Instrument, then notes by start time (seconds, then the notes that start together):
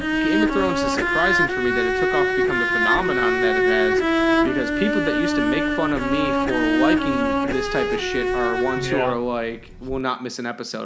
cello
0.00 D#4
0.48 C#4
1.01 F4
1.48 F#4
2.48 F4
2.99 F#4
4.00 E4
4.45 D4
5.98 C#4
6.49 D#4
6.97 C#4
7.51 G#4
7.98 F#4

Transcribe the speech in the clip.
Game of Thrones is surprising for me that it took off to become the phenomenon that it has, because people that used to make fun of me for liking this type of shit are ones who are like will not miss an episode.